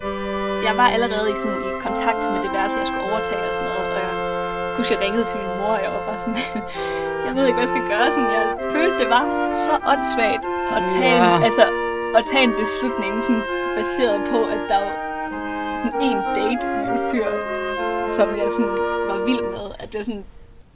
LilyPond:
<<
  \new Staff \with { instrumentName = "flute" } { \time 4/4 \tempo 4 = 98 d''2 e''4 f''4 | g''4 f''2.~ | f''2. g''4 | a''4 g''4 e''4 f''4 |
g''4 a''4 ais''2~ | ais''2 gis''2 | g''4 gis''4 g''4 f''4 | dis''4 f''8 dis''8 d''2 | }
  \new Staff \with { instrumentName = "oboe" } { \time 4/4 b'2 c''2~ | c''1~ | c''2.~ c''8 ais'8 | a'4 d''4 c''4 ais'8 a'8 |
g'4 c''4 d''2 | cis''4 c''2 ais'4~ | ais'4 c''4 ais'4 gis'8 ais'8 | c''2 ais'2 | }
  \new Staff \with { instrumentName = "clarinet" } { \time 4/4 g'2. c'8 d'8 | e'4 a'2.~ | a'2. g'4 | f'2 g'4 f'4 |
c'4 f'2. | g'2 f'2 | dis'2 cis'8 dis'8 f'8 g'8 | gis'8 fis'8 f'2. | }
  \new Staff \with { instrumentName = "bassoon" } { \time 4/4 g2 c'4 a4 | c'4 f2.~ | f2. e4 | f4 ais4 c'4 d'4 |
e'4 f'4 ais2 | dis'4 e'4 f'4 d'4 | dis'4 gis4 ais8 c'8 cis'4 | gis4 a4 ais2 | }
>>